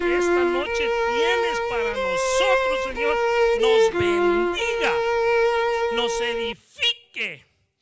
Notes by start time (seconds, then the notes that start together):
0.00 F4
0.65 A#4
1.93 C5
2.95 A#4
3.59 A4
3.92 F4
4.57 A#4